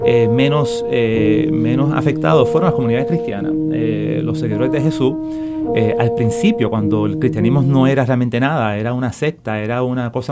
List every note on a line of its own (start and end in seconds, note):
0.00 1.13 A#3
1.14 2.27 D#3
2.27 3.37 A#3
3.37 4.50 D#3
4.50 5.63 D#4
5.65 6.77 A#3
6.77 7.34 D#3
7.38 7.92 F3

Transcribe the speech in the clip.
menos, menos afectados fueron las comunidades cristianas, los seguidores de Jesús. Al principio, cuando el cristianismo no era realmente nada, era una secta, era una cosa